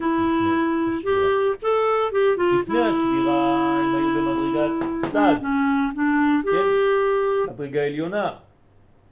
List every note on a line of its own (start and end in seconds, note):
0.00 1.03 E4
1.03 1.55 G4
1.62 2.12 A4
2.12 2.37 G4
2.37 2.63 F4
2.66 5.11 E4
5.11 5.38 D4
5.40 5.92 C#4
5.94 6.43 D4
6.43 7.48 G4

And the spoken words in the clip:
לפני השבירה. לפני השבירה הם היו במדרגת סג, כן? מדרגה עליונה.